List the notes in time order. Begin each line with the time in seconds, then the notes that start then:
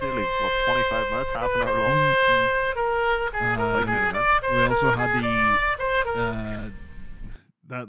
0.00 C5
1.41 B4
1.65 C5
2.75 A#4
3.33 G#4
3.58 A#4
3.86 G#4
4.13 D5
4.42 C5
4.69 A#4
4.98 G#4
5.22 D5
5.78 C5
6.05 A#4